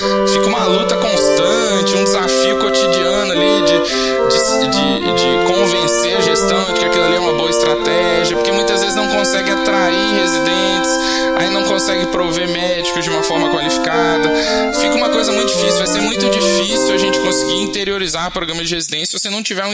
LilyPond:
<<
  \new Staff \with { instrumentName = "violin" } { \time 4/4 \tempo 4 = 108 d''1 | e''2 d''4 e''4~ | e''4 f''4 d''4 e''4 | f''4 d''4 f''4 g''4~ |
g''1~ | g''2. a''4~ | a''4 g''4 f''4 dis''4 | d''8 dis''16 f''16 d''4 c''2 | }
  \new Staff \with { instrumentName = "horn" } { \time 4/4 b'4 a'8 b'8 c''4 b'4 | c''2 a'8 b'8 c''4~ | c''8 ais'8 a'4 ais'2 | c''4 ais'4 c''4 d''4 |
c''1~ | c''1 | f''4. dis''4 d''4 c''8~ | c''8 b'16 a'16 b'4 g'2 | }
  \new Staff \with { instrumentName = "clarinet" } { \time 4/4 g'4 a'4 g'8 fis'8 g'4~ | g'2 f'4 g'4 | c'4 f'2 g'4 | f'1~ |
f'4 e'2.~ | e'2. f'8 g'8 | f'8 e'8 d'4 c'8 d'8 dis'8 g'8 | gis'8 d'8 g'8 f'8 dis'2 | }
  \new Staff \with { instrumentName = "bassoon" } { \time 4/4 g4 fis4 d4 g4 | c'2 d'4 c'8 ais8 | a8 g8 f4 ais4 a8 g8 | a4 ais4 a4 ais4 |
c'1~ | c'2. f'8 e'8 | d'8 c'8 ais4 a8 b8 c'4 | f4 g4 c2 | }
>>